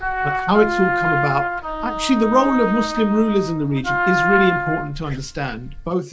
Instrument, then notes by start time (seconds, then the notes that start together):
oboe
0.00 F#4
0.53 F4
1.61 D#4
3.83 F4